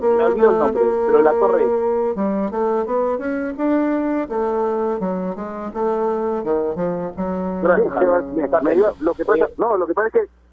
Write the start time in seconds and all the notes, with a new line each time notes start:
0.00 A#3
0.37 A3
0.74 A#3
2.15 G3
2.51 A3
2.85 B3
3.18 C#4
3.57 D4
4.29 A3
4.99 F#3
5.35 G#3
5.73 A3
6.43 D#3
6.75 F3
7.16 F#3
7.86 C#3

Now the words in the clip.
Me olvido el nombre, pero La Torre es. Gracias, sí, me, me dio, lo que pasa, no, lo que pasa es que